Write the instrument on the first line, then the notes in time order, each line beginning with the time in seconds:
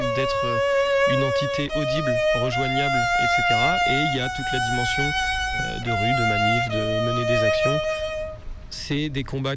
violin
0.00 C#5
1.69 D#5
2.51 F5
4.18 F#5
5.86 F5
6.69 D#5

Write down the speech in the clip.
d'être euh, une entité audible, rejoignable, etc. Et il y a toute la dimension euh, de rue, de manif, de mener des actions c'est des combats